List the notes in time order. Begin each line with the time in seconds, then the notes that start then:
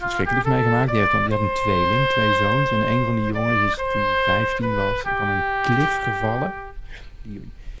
0.00 F4
0.26 G4
0.44 A4
0.87 D5
1.30 C5
3.34 D5
3.77 C5
4.61 B4
5.04 G4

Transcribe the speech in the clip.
verschrikkelijks meegemaakt. Die, heeft, dan- die had een tweeling, twee zoons. En een van die jongens is toen hij 15 was van een klif gevallen. Die,